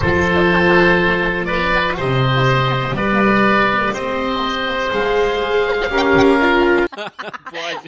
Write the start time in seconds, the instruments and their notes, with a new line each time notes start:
0.00 double bass F3, viola F4, oboe A4 C5
1.44 oboe B4 D5
1.96 double bass C3, viola G4, oboe C5 D#5
2.91 double bass G3, oboe B4 D5
3.93 double bass C4, oboe C5 D#5
4.90 double bass G#3, viola G#4, oboe F5
5.89 double bass C#4, viola G4, oboe A#4
6.40 viola F4